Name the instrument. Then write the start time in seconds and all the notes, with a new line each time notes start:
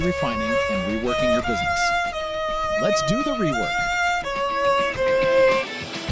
violin
0.00 C#5
1.06 D#5
1.43 F5
2.12 D#5
3.52 F5
4.23 C#5
4.96 C5